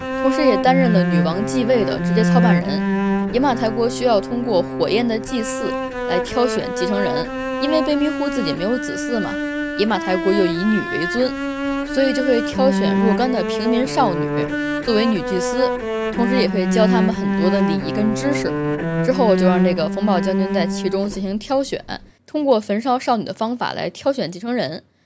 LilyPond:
\new Staff \with { instrumentName = "cello" } { \time 4/4 \tempo 4 = 91 c'4 f4 c4 f4 | g4 c2. | c'4 b8 a8 b4 c'4 | cis'4 d'2 e'4 |
f'4 cis'4 d'4 g4 | a4 d4 d'8 c'8 b4 | a8 g8 fis4 g4 c4 | d8 e8 fis4 g2 | }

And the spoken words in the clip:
同时也担任了女王继位的直接操办人。野马台国需要通过火焰的祭祀来挑选继承人，因为卑弥呼自己没有子嗣嘛，野马台国又以女为尊，所以就会挑选若干的平民少女。作为女祭司，同时也会教他们很多的礼仪跟知识。之后就让这个风暴将军在其中进行挑选，通过焚烧少女的方法来挑选继承人。